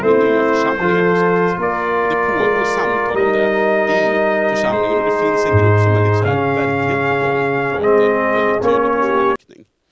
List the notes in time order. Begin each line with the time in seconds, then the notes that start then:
0.00 A3 C4 E4 C5
0.79 F3 F4 A4
1.56 A#3 A#4 D5
2.38 G#3
3.13 G3 D#4 D#5
4.69 G#3 G#4 C5
5.51 G#2
6.24 C#3 C#4 F5
7.79 G#3 C4 D#5
8.61 A#3 C#4 C#5
8.99 G4